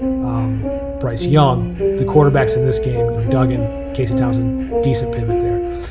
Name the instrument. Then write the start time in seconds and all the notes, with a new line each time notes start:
tuba
0.00 C4
0.62 C#4
1.19 F3
1.78 G3
2.36 A3
2.95 A#3
3.26 C4
3.55 C#4
4.10 C4
4.71 A#3
5.28 F4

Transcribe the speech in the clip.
um, Bryce Young. The quarterbacks in this game, you know, Duggan, Casey Thompson, decent pivot there.